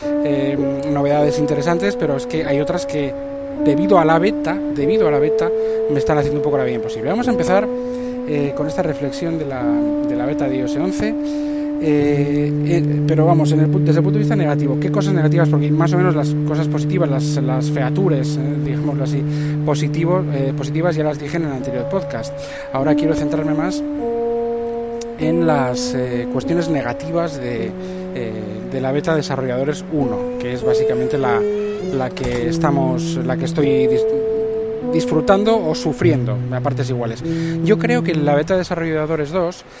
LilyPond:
\new Staff \with { instrumentName = "tuba" } { \time 4/4 \tempo 4 = 50 d'8 cis'8 b4 cis'4 d'4 | a2 b4 cis'4 | d'2 d2~ | d1~ |
d2 cis'4 d'4 | ais4 b4 cis'4 fis4~ | fis4 b8 a8 gis8 fis8 e4 | a4 b4 b,4 e4 | }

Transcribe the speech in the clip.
eh, novedades interesantes, pero es que hay otras que debido a la beta, debido a la beta, me están haciendo un poco la vida imposible. Vamos a empezar eh, con esta reflexión de la, de la beta de iOS 11. Eh, eh, pero vamos, en el, desde el punto de vista negativo, ¿qué cosas negativas? Porque más o menos las cosas positivas, las, las features, eh, digámoslo así, positivo, eh, positivas ya las dije en el anterior podcast. Ahora quiero centrarme más en las cuestiones negativas de, de la beta desarrolladores 1, que es básicamente la, la que estamos, la que estoy dis disfrutando o sufriendo a partes iguales. Yo creo que la beta desarrolladores 2